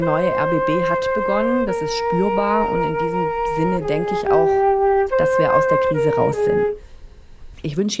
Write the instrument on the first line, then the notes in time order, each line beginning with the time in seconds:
flute
0.00 C5
1.67 A#4
3.80 G#4
4.24 G4
5.10 C5
5.93 A#4
6.32 G#4